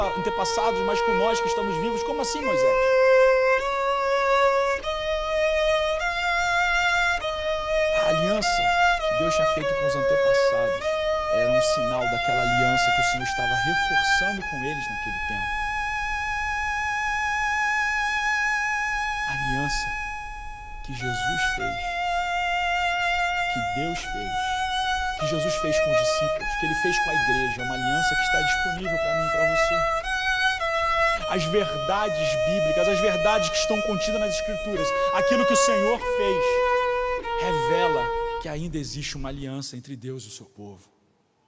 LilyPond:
\new Staff \with { instrumentName = "violin" } { \time 4/4 \tempo 4 = 50 ais'2 c''4 cis''4 | dis''4 f''4 dis''4 f''8 dis''8 | cis''4 dis''4 f''4 g''4 | gis''1~ |
gis''4. fis''8 f''2 | fis''4 dis''4 gis''4 fis''4 | e''4 fis''8 e''8 dis''2~ | dis''4 cis''4 b'4 ais'4 | }